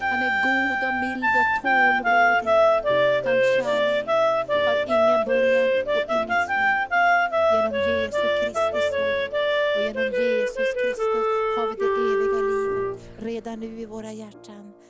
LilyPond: \new Staff \with { instrumentName = "clarinet" } { \time 4/4 \tempo 4 = 148 g''2. a''4 | g''4 f''4 e''4 d''4 | c''4 d''4 e''4 d''4 | e''4 c''4. d''8 e''8 f''8 |
g''4 f''4 e''4 cis''4 | d''4 e''8 d''8 cis''4 d''4~ | d''8 c''8 b'4 c''8 b'8 a'4~ | a'4 g'2. | }